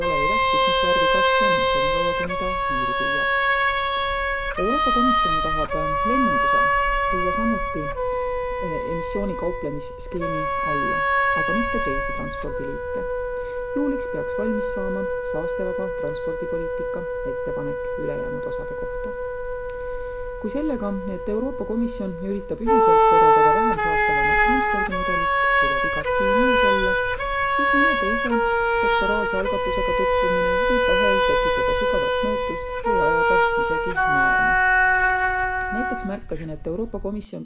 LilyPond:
\new Staff \with { instrumentName = "oboe" } { \time 4/4 \tempo 4 = 53 c''2 cis''2 | dis''4 cis''2 b'4~ | b'4 cis''2 b'4~ | b'1~ |
b'1 | a'4 gis'4 cis''4 b'4 | cis''4 ais'4 b'2~ | b'4 ais'4 fis'2 | }